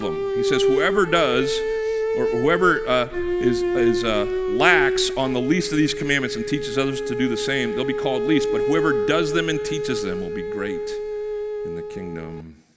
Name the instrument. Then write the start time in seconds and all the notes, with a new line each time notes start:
viola
0.00 G4
1.03 A4
3.10 F4
4.12 F#4
5.20 G#4